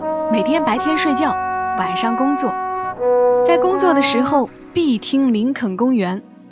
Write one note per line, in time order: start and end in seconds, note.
0.00 0.73 D#4
0.75 2.95 F#4
2.96 3.69 B3
3.71 4.44 C#4